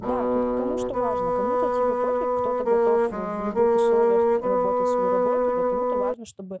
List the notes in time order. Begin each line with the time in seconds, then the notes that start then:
0.02 B2
0.92 B3
2.64 A#3
3.10 G#3
3.53 A#3
4.40 B3